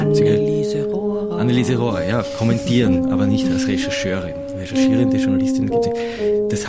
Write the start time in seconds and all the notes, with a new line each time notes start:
0.00 G#3
1.88 C#4
2.84 C4
3.79 C#4
4.72 C4
5.70 A#3
6.17 G#3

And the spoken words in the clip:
Anneliese Rohrer. Anneliese Rohrer, ja, kommentieren, aber nicht als Rechercheurin. Recherchierende Journalistinnen gibt es nicht. Das